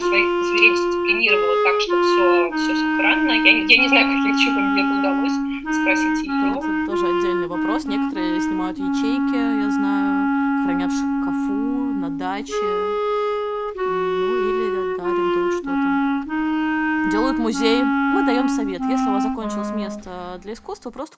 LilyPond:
\new Staff \with { instrumentName = "clarinet" } { \time 4/4 \tempo 4 = 96 f'2 gis'4 f'4 | dis'2 cis'2~ | cis'4 dis'4 cis'8 dis'8 f'4 | dis'8 cis'8 dis'4 cis'2~ |
cis'1 | gis'2 fis'2 | f'4 cis'4 dis'2 | cis'2 c'4 gis4 | }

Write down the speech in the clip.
своих зверей дисциплинировала так, что все, все сохранно. Я, я не знаю, каким чудом ей это удалось, спросите ее. Это, это тоже отдельный вопрос. Некоторые снимают ячейки, я знаю, хранят в шкафу, на даче, ну или да, арендуют что-то делают музей. Мы даем совет. Если у вас закончилось место для искусства, просто